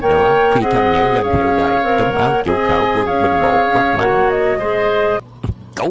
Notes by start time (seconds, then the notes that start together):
0.00 A#3 A#4 C#5 G5
0.61 C4 G#4 D#5 F#5
1.21 C#4 C#5 F5
1.83 C4 A#4
2.11 A#3 F#5
2.45 C4 G#4 D#5 G#5
3.05 C#4 C#5 F5
3.37 C4
3.67 C#4
3.97 A#3 F#4 F#5
4.29 D#5
4.56 G#3 G#4 C5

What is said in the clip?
nữa, Phi thân nhảy lên hiệu đài Túm áo chủ khảo vương binh bộ quát mắng. Cẩu